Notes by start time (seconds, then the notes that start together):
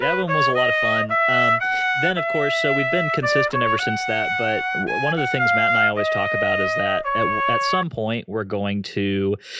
0.00 B4
0.27 C#5
0.54 D#5
1.09 E5
1.60 F#5
2.15 E5
3.22 D5
3.52 C#5
3.78 F#5
4.86 G#5
5.16 F#5
5.38 F5
5.96 D#5
7.03 C#5